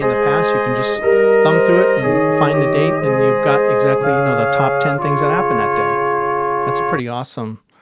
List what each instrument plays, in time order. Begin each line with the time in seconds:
0.00 tuba G#3, trombone G#4, horn C5, trumpet D#5
1.01 tuba G3, horn A#4, trombone A#4
1.51 horn C5
2.00 tuba D#3, trombone G#4, horn C#5
2.52 trombone G4
3.00 tuba G#3, trombone G#4, horn C5
4.00 tuba C#3, horn C#5, trumpet F5
4.97 trombone F4, horn G#4, trumpet C#5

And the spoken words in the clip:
in the past you can just thumb through it and find the date and you've got exactly you know the top 10 things that happened that day. That's a pretty awesome